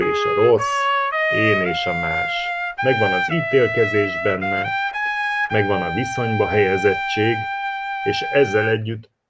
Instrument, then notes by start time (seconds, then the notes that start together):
trumpet
0.00 G#4
0.58 C#5
1.11 D#5
1.65 F5
2.77 G5
3.30 E5
4.40 F5
4.64 G5
4.93 G#5
5.49 G5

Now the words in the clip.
és a rossz, én és a más. Megvan az ítélkezés benne, megvan a viszonyba helyezettség, és ezzel együtt